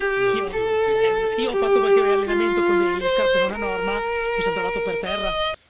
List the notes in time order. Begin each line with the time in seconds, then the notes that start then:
0.00 G4
0.52 A4
1.52 G4
2.27 F4
3.00 C5
3.53 A#4
5.05 D#5